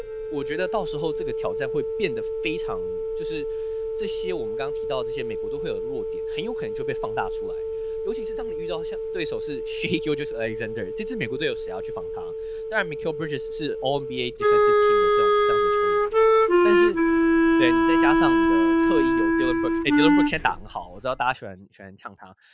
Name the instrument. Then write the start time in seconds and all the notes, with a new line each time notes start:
clarinet
0.00 A4
14.40 G#4
16.11 A4
16.48 F4
16.93 E4
19.87 D4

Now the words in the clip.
我觉得到时候这个挑战会变得非常，就是这些我们刚刚提到这些美国都会有弱点，很有可能就被放大出来。尤其是当你遇到像对手是 Shai Gilgeous-Alexander，这支美国队有谁要去防他？当然，Mikal Bridges 是 All NBA Defensive Team 的这种这样子的球员，但是 对你再加上你的侧翼有 Dillon Brooks，哎，Dillon Brooks 现在打很好，我知道大家喜欢喜欢呛他，